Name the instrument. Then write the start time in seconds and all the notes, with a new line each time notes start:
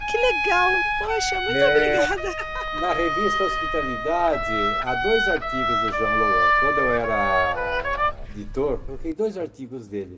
oboe
0.00 G#5
1.07 F#5
2.16 D#5
4.31 E5
4.86 F#5
5.40 E5
5.92 D5
7.02 C#5
7.55 B4
7.83 C#5
7.97 D5